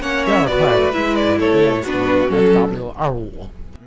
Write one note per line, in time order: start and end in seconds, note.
0.00 0.46 A#3
0.00 0.47 C#4
0.00 0.47 C#5
0.00 0.25 F#5
0.25 0.46 E5
0.46 0.70 B3
0.46 0.92 F#4
0.46 1.39 B4
0.46 0.92 D5
0.70 0.93 A3
0.92 1.37 G#3
0.92 1.84 E4
0.92 1.15 E5
1.15 1.38 D5
1.37 1.82 A3
1.37 1.82 A4
1.37 1.85 C#5
1.82 2.29 B3
1.82 2.27 D4
1.82 2.73 F#4
1.82 2.30 B4
2.27 2.74 F#3
2.27 2.73 C#4
2.27 2.76 A4